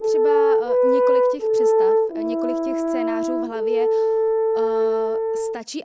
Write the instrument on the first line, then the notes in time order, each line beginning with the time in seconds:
horn
0.00 A4
0.65 B4
1.39 A4
2.10 E4
3.51 A4